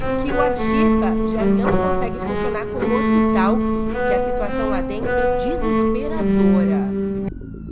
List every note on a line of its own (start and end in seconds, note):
0.00 0.28 C4
0.30 0.58 B3
0.58 1.38 A3
1.38 1.66 G3
1.70 2.25 F#3
2.25 2.81 G#3
2.82 3.93 A3
3.93 4.46 B3
4.46 5.02 C4
5.06 5.61 B3
5.61 6.17 A3
6.17 7.28 G3